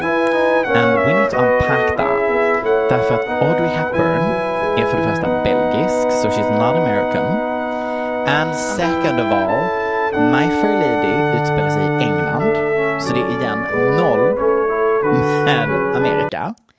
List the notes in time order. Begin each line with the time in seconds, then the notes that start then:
0.00 E4 B4 G#5
0.33 D#4
0.64 A#3 C#4 C#5 F#5
0.96 E5
1.32 B3 F#4 B4 D#5
1.66 A4
1.95 C#4 E4 G#4 E5
2.28 B3
2.62 A3 C#5 F#5
3.25 B3 D#4 B4
3.92 E3 E4 G#5
4.27 F#3
4.60 G#3
4.93 E3
5.20 B3 D#4 F#5
8.80 E4 G5
9.46 C#4 A4 A5
10.12 D4 F#5
11.09 D3
12.39 A3 E5
12.74 C#4
13.03 F#3 D5
13.70 G#3 B3 B4
14.36 A3 C#4 C#5
14.68 E4 A4
15.02 D3 F#4 B4
15.65 F#3 C#4 G#4
15.99 D4